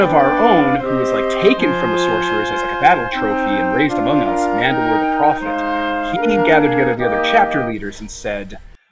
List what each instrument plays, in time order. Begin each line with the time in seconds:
0.00 bassoon B3, clarinet D4, oboe D5, flute G5
0.43 flute F5
0.78 bassoon C4, clarinet G4, oboe C5
0.84 flute D#5
1.56 bassoon F3, clarinet F4, flute G#5
2.35 bassoon F4
3.11 bassoon C4, clarinet D#4, flute G5
3.86 bassoon D4, clarinet F4, flute F5
4.27 oboe A#4
4.62 clarinet D#4, bassoon D#4, flute G5
5.40 bassoon G#3, oboe C5, flute F5
6.16 bassoon A#3, clarinet D4, oboe A#4
6.58 oboe G#4
6.96 bassoon D#3, clarinet A#3, oboe G4, flute D#5